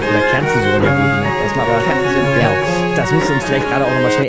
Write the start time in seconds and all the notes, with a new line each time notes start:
0.00 G#3 D#4 C5 G#5
0.20 F4
0.40 D#3 F#4 A#4 F#5
0.61 C5
0.82 C#3 G#4 C#5 F5
1.23 F#3 A#5
1.45 G#3
1.61 A#3 F#4
1.83 C4
2.03 C#4 G#5
2.21 C#3 F4
2.41 D#3 F#4
2.63 F3 G#4
3.00 F#3 F#4 A#5
3.26 F4
3.41 G#3 D#4 G#5
3.63 C#4
3.82 D#4 C5
4.05 F#5